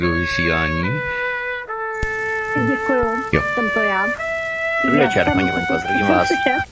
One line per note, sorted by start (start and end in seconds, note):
0.01 0.83 C#5
0.83 1.66 B4
1.68 3.32 A4
3.32 4.16 D5
4.18 5.00 E5
5.00 5.83 F#5
5.84 6.65 G5